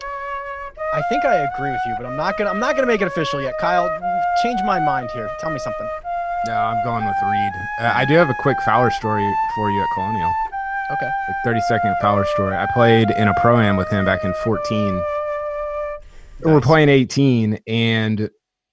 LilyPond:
\new Staff \with { instrumentName = "flute" } { \time 4/4 \tempo 4 = 120 cis''4. dis''8 f''4 fis''4 | dis''2 cis''4 dis''4 | f''4 fis''4 dis''2 | f''2 g''4 gis''4~ |
gis''4 g''4 a''4 ais''4 | a''4 g''2 f''4 | d''4 g''4 f''4 dis''4~ | dis''4 d''2. | }